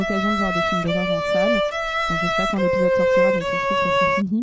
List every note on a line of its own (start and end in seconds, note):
0.00 0.85 E5
0.87 1.71 D5
1.71 2.55 E5
2.56 3.40 C5
3.40 4.22 C#5